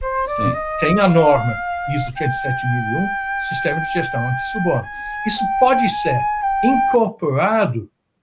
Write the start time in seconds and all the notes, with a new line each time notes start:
0.01 C5
0.27 D5
0.53 D#5
1.03 F5
2.15 G5
4.82 G#5
5.36 G5
5.88 G#5
6.42 G5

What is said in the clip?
Sim. Tem a norma ISO 37001, sistema de gestão anti-suborno. Isso pode ser incorporado